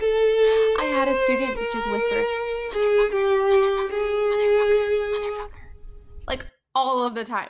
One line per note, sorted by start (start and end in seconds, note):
0.00 0.78 A4
0.78 1.55 C5
1.55 2.72 A#4
2.73 3.11 G#4
3.11 3.89 G4
3.90 5.46 G#4